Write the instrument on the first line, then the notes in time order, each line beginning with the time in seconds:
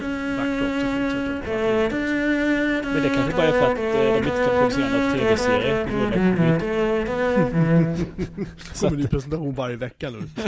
cello
0.00 C#4
1.45 A3
1.90 D4
2.83 C#4
3.31 B3
3.76 A3
4.25 B3
4.71 C#4
5.18 A3
5.37 B3
5.62 A3
5.89 G#3
6.14 F#3
6.37 E3
6.60 A3
7.06 B3
7.51 E3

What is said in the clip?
backdrops och skit. Så jag tror att varför inte liksom. Men det kanske bara är för att eh, de inte kan producera någon tv-serie på grund av covid. Så, Kommer ny presentation varje vecka nu.